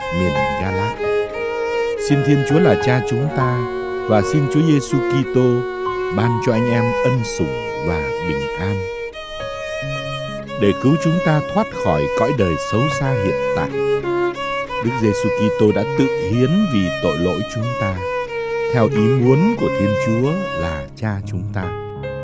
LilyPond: \new Staff \with { instrumentName = "violin" } { \time 4/4 \tempo 4 = 92 c''4 ais'8 gis'8 ais'4 gis'4~ | gis'4 fis'2~ fis'8 f'8 | fis'2 b'4 ais'4~ | ais'2 dis''2 |
cis''2 b'4 cis''4 | b'4 gis'8 f'8 cis''8 b'16 ais'16 b'4 | ais'4 dis''2 cis''8 b'8 | ais'4 gis'8 ais'8 c''4 cis''4 | }